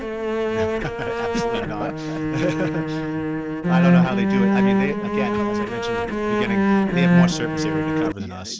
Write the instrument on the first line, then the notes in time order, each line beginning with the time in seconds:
cello
0.00 A3
0.82 A#3
1.65 D#3
3.63 F3
4.09 G3
4.88 G#3
5.67 A#3
6.10 G#3
6.46 G3
6.91 F3
7.29 D#3